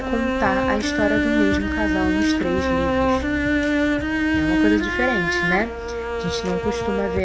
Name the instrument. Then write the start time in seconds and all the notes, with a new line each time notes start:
cello
0.00 C4
0.81 D4
1.61 D#4
2.43 C4
3.21 D4
4.00 D#4
4.80 F4
5.61 A#3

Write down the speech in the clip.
contar a história do mesmo casal nos três livros. É uma coisa diferente, né? A gente não costuma ver